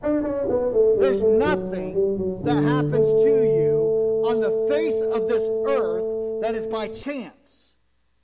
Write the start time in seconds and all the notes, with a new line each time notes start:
0.02 D4
0.23 C#4
0.49 B3
0.73 A3
0.96 G3
1.20 A3
1.45 F#3
1.93 G3
2.17 F#3
2.43 D3
2.91 A3